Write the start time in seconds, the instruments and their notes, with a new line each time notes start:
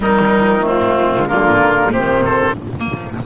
0.00 bassoon D#3, clarinet G3, oboe D#4, flute A#4
0.60 clarinet A3, oboe C4, flute F4
1.27 bassoon D3, clarinet A#3, oboe F4, flute A#4
1.91 bassoon C3, clarinet D#3, oboe G4, flute C5
2.24 oboe A4